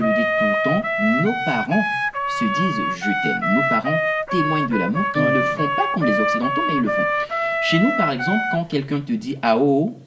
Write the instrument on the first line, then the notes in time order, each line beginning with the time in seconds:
trumpet
0.00 D#5
0.82 E5
1.25 F#5
1.70 G#5
2.13 C#5
3.01 F#5
3.41 E5
3.84 D#5
4.28 C#5
4.71 B4
4.94 C#5
5.14 D5
5.57 C#5
6.00 D5
6.41 C#5
6.86 D5
7.30 E5
8.18 F#5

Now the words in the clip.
le dis tout le temps, nos parents se disent je t'aime. Nos parents témoignent de l'amour. Ils ne Ouais. le font pas comme les occidentaux, mais ils le font. Chez nous, par exemple, quand quelqu'un te dit ah oh,